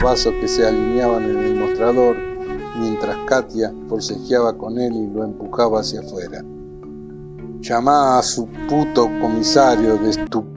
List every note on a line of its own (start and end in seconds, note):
0.00 2.57 F#4
2.58 3.43 G#4
3.43 8.55 F#4
8.55 10.27 D#4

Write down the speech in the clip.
vasos que se alineaban en el mostrador, mientras Katia forcejeaba con él y lo empujaba hacia afuera. Llama a su puto comisario de tu